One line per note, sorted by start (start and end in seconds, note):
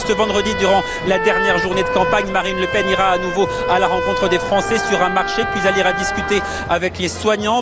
0.00 1.11 B4
1.11 1.68 A4
1.70 2.26 B4
2.27 3.39 C5
3.39 4.52 B4
4.52 6.78 G4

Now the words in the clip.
Ce vendredi, durant la dernière journée de campagne, Marine Le le Pen ira à nouveau à la rencontre des Français sur un marché, puis elle ira discuter avec les soignants